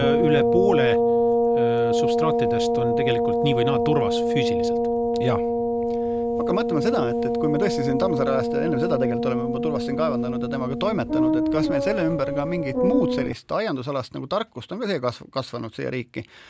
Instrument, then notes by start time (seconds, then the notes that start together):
tuba
0.00 A#3
11.09 D#4
11.63 C#4
12.74 B3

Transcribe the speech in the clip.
üle poole substraatidest on tegelikult nii või naa turvas füüsiliselt. jah ma hakkan mõtlema seda, et, et kui me tõesti siin Tammsaare ajast ja ennem seda tegelikult oleme juba turvast siin kaevandanud ja temaga toimetanud, et kas meil selle ümber ka mingit muud sellist aiandusalast nagu tarkust on ka siia kasv-, kasvanud siia riiki.